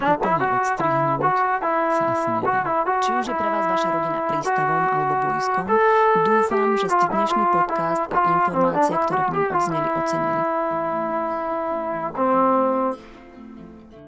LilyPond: \new Staff \with { instrumentName = "trombone" } { \time 4/4 \tempo 4 = 148 d'8 e'8 fis'4 e'4 fis'4 | e'2 fis'8 e'8 fis'4 | e'2. fis'4~ | fis'2 a'2 |
g'4 f'8 e'8 f'4 e'4 | f'4 c'8 d'8 e'8 fis'8 g'8 f'8 | e'1~ | e'2 c'2 | }